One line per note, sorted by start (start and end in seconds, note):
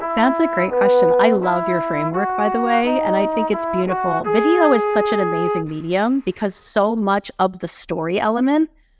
0.00 0.69 E4
0.69 1.40 B3
1.43 2.13 E4
2.13 2.84 F#4
2.84 3.51 D#4
3.51 3.87 E4
3.88 4.23 F#4
4.24 5.66 G#4